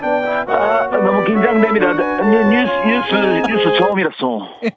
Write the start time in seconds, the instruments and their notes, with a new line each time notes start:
0.00 tuba B3, trombone D4, horn D5, trumpet G5
0.25 trombone E4
0.46 tuba A#3, trombone F#4, horn C#5, trumpet F#5
0.89 tuba B3, horn B4, trumpet D5
1.10 trombone G4
1.31 tuba C#4, trombone F#4, horn A4, trumpet E5
1.55 trombone E4
1.77 tuba D4, trombone F#4, trumpet F#5
1.97 horn B4, trumpet G#5
2.19 tuba A3, horn C#5, trumpet A5
2.45 tuba B3
2.63 tuba C#4, trombone F4, trumpet G#5
3.05 tuba C4, trombone D#4, horn G#4
3.50 tuba G#3, trombone G#4, horn C5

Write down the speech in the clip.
아, 너무 긴장됩니다. 네, 뉴스, 뉴스, 뉴스 처음이라서.